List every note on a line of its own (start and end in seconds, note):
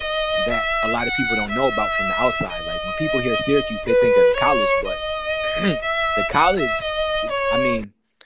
0.00 0.50 D#5
0.50 0.98 E5
0.98 1.47 F#5
1.49 2.48 E5
2.49 3.85 D#5
3.86 4.33 B4
4.33 4.83 C#5
4.84 5.81 D#5
5.81 6.31 E5
6.31 6.56 F#5
6.58 6.80 E5
6.80 7.29 D#5
7.29 7.79 C#5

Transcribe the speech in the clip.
that a lot of people don't know about from the outside. Like when people hear Syracuse, they think of the college, but the college, I mean,